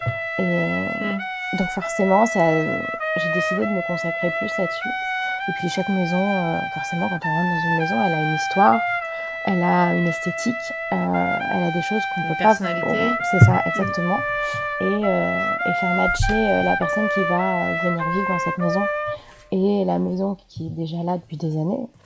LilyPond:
\new Staff \with { instrumentName = "trumpet" } { \time 4/4 \tempo 4 = 100 e''2 fis''4 e''4~ | e''4 dis''4 e''2 | fis''4 g''2. | a''4 g''4. f''8 e''4~ |
e''2~ e''8 f''8 g''4~ | g''4 e''4 f''8 e''8 d''4~ | d''4 e''4 f''4 g''4 | d''4 e''4 c''4 d''4 | }